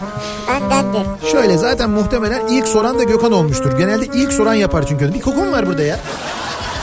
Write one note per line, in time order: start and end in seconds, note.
0.00 0.58 G#3
0.58 1.16 G3
1.20 1.77 D#3
1.77 2.33 G#3
2.33 2.90 A3
2.90 3.48 A#3
3.50 4.06 C4
4.06 4.62 C#4
4.62 5.21 C#3
5.26 5.83 C#4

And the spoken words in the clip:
bendendi. Şöyle zaten muhtemelen ilk soran da Gökhan olmuştur. Genelde ilk soran yapar çünkü. Bir kokum var burada ya.